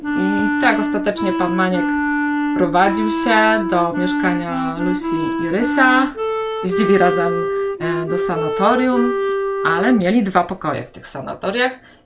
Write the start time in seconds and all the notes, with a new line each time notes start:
0.00 D4
1.13 E4
1.69 D4
2.80 E4
3.89 D4
4.46 C4
4.75 D4
5.00 E4
5.56 D4
6.14 A4
6.68 G4
7.78 F4
8.06 G4
8.32 A4
8.92 G4